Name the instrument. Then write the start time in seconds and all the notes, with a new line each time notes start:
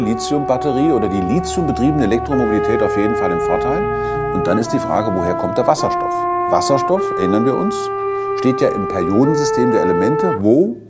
trombone
0.00 F#4
2.31 G#4
4.63 E4
5.77 F4
6.95 G4
9.22 A4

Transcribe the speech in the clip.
Lithiumbatterie oder die lithiumbetriebene Elektromobilität auf jeden Fall im Vorteil. Und dann ist die Frage, woher kommt der Wasserstoff? Wasserstoff, erinnern wir uns, steht ja im Periodensystem der Elemente, wo?